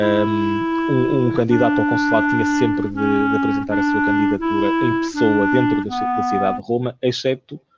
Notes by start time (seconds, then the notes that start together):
0.00 E4
1.47 D4
2.93 C#4
3.67 D4
4.37 E4
5.12 D4
5.87 B3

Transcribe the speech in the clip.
um, um, candidato ao consulado tinha sempre de, de, apresentar a sua candidatura em pessoa dentro da, da, cidade de Roma, exceto